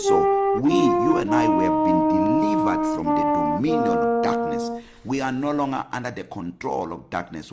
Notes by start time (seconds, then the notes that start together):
0.00 G4
0.64 F4
1.23 D#4
3.01 D4
3.62 A#3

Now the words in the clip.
So we, you and I, we have been delivered from the dominion of darkness. We are no longer under the control of darkness.